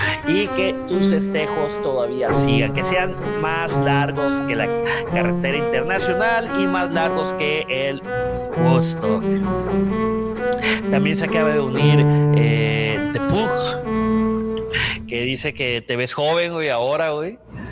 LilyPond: \new Staff \with { instrumentName = "double bass" } { \time 4/4 \tempo 4 = 130 dis'8 d'8 c'4 g4 gis4~ | gis4 cis4 fis4 gis4 | cis4 cis'4 ais4 f4 | ais4 b4 cis'4 fis4~ |
fis4. b4 e4 a8 | g8 fis8 g8 a4 b8 a8 g8~ | g8 a4 d2~ d8 | d'8 cis'8 b4 a2 | }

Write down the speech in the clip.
y que tus festejos todavía sigan, que sean más largos que la carretera internacional y más largos que el Woodstock. También se acaba de unir eh, The Pug que dice que te ves joven, hoy ahora, güey.